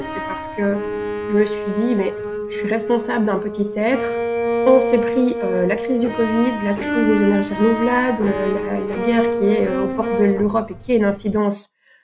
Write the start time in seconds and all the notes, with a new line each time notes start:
0.00 D#4
0.71 G#3
3.91 A#3
6.06 D#4
6.80 D4
7.49 D#4
8.23 G#3
8.94 A#3
9.66 C4
10.01 A#3